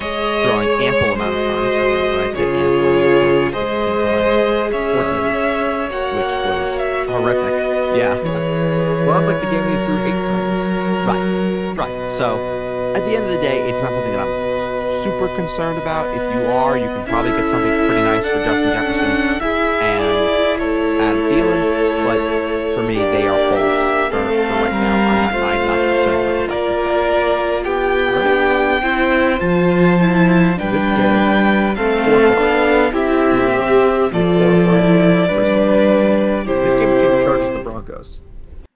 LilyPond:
<<
  \new Staff \with { instrumentName = "violin" } { \time 4/4 \tempo 4 = 51 dis''8 cis''8 dis''4 cis''4 dis''4 | e''4 fis''8. e''16 dis''4 cis''4~ | cis''2 dis''2~ | dis''2~ dis''8 e''4 fis''8~ |
fis''8 e''8 d''8 cis''2 d''8 | e''8 f''2 d''4 g''8~ | g''4 a''4 g''4 f''4 | e''4 d''2 c''4 | }
  \new Staff \with { instrumentName = "violin" } { \time 4/4 cis''4 c''4 gis'4 c''4 | cis''2 b'2 | ais'2 b'2~ | b'2~ b'8 a'4.~ |
a'8 gis'4 a'2 g'8~ | g'8 a'8 ais'8 c''4 ais'4 g'8~ | g'8 c''4. b'4 a'4 | g'4 a'4 b'4 g'4 | }
  \new Staff \with { instrumentName = "viola" } { \time 4/4 gis'4 fis'4 f'4 gis'4~ | gis'4 fis'2 gis'4 | fis'1~ | fis'2~ fis'8 e'4 d'8 |
cis'8 e'2. d'8~ | d'8 c'4 f'2~ f'8 | d'8 e'8 f'8 e'8 d'4 c'8 d'8 | e'8 g'8 f'8 e'8 d'4 e'4 | }
  \new Staff \with { instrumentName = "cello" } { \time 4/4 gis2 cis4 gis4 | cis'4 ais4 b4 e4 | fis2 b,2~ | b,4. b4 cis'4 d'8~ |
d'8 e'4 a2 ais8~ | ais8 a8 g8 a4 ais4 b8~ | b8 c'8 f4 g4 a8 b8 | c'4 f4 g4 c4 | }
>>